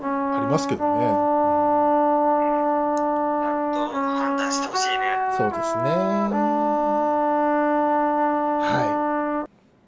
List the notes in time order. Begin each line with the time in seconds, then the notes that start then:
0.00 C#4
0.78 D4
3.91 C#4
4.72 F#4
5.51 E4
6.31 D4